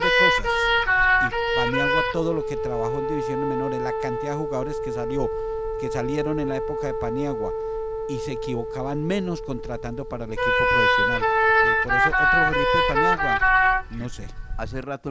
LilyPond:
\new Staff \with { instrumentName = "oboe" } { \time 4/4 \tempo 4 = 139 b'4 ais'4 fis'4 ais'4 | b'4 a'2.~ | a'1~ | a'1~ |
a'1~ | a'1 | b'2 a'4. g'8 | fis'4 b'4 a'8 g'8 fis'4 | }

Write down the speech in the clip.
de cosas. Y Paniagua todo lo que trabajó en divisiones menores, la cantidad de jugadores que salió, que salieron en la época de Paniagua, y se equivocaban menos contratando para el equipo profesional. Eh, por eso otro Felipe Paniagua, no sé. Hace rato